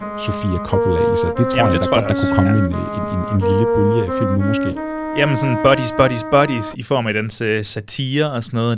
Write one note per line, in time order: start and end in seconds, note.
0.00 0.67 G#3
0.70 1.34 A#3
1.34 2.01 C4
2.02 2.69 C#4
2.71 3.38 G#3
3.40 4.06 A#3
4.06 4.38 C4
4.38 4.71 C#4
4.74 6.75 D#4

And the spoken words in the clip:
Sofia Coppola i sig. Det tror Jamen, jeg, det der tror godt, jeg der kunne komme ja. en, en, en, en lille bølge af film nu måske. Jamen sådan buddies, buddies, buddies i form af den uh, øh, satire og sådan noget.